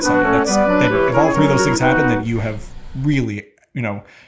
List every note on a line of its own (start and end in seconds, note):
0.00 0.22 B3
0.00 0.22 D4
0.00 0.46 F#4
0.00 0.22 B4
0.22 0.44 A3
0.22 0.44 C#4
0.22 0.44 C#5
0.44 0.67 G3
0.44 0.67 B3
0.44 1.12 B4
0.44 0.89 D5
0.67 0.89 F#3
0.67 0.89 D4
0.89 1.12 E3
0.89 1.12 G4
0.89 1.79 C#5
1.12 1.35 C#3
1.12 1.34 E4
1.12 1.23 A#4
1.23 1.34 G#4
1.34 1.78 F#3
1.34 1.55 C#4
1.34 1.79 A#4
1.55 1.66 F#4
1.67 1.77 E4
1.77 2.23 B2
1.77 2.22 D#4
1.77 2.24 F#4
1.77 2.23 B4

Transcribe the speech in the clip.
sundae. That's then if all three of those things happen, then you have really, you know,